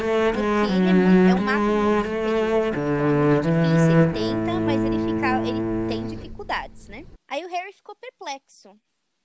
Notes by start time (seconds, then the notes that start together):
0.00 A3
0.35 G#3
0.68 F#3
1.38 G#3
2.05 A3
2.75 D3
3.43 E3
4.12 A2